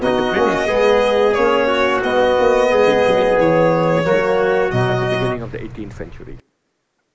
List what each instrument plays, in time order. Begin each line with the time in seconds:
0.00 tuba B3, trombone D#4, trumpet F#4, violin D#5
0.34 tuba A#3, trombone C#4
0.66 tuba G#3, trombone B3, trumpet G#4
1.33 tuba A#3, trombone C#4, violin C#5
1.67 trumpet F#4
2.02 trombone B3, tuba B3, violin D#5
2.39 tuba A#3
2.70 tuba G#3, trumpet G#4
3.07 tuba F#3
3.38 tuba E3, violin C#5
4.03 tuba F#3, trombone A#3, trumpet F#4
4.71 tuba B2, trombone F#3, violin D#5